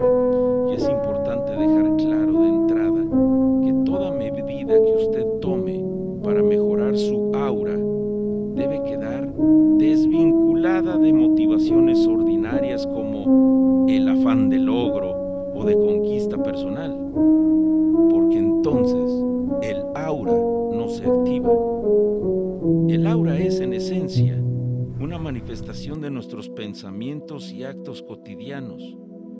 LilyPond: \new Staff \with { instrumentName = "tuba" } { \time 4/4 \tempo 4 = 77 b4 cis'4 dis'4 e'4 | c'4 cis'4 a4 fis4 | gis2. cis'4 | dis'4 e'4 dis'4 e'4 |
cis'4 c'2 cis'4 | gis4 cis'4 dis'4 e'4 | b4 cis'4 ais4 b8 ais8 | gis8 fis8 e4 fis4 b,4 | }